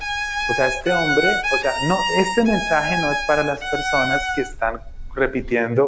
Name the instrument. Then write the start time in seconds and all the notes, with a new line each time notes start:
violin
0.00 G#5
0.86 F#5
1.43 G#5
1.63 A#5
2.45 G#5
3.60 F#5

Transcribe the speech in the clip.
O sea, este hombre, o sea, no, este mensaje no es para las personas que están repitiendo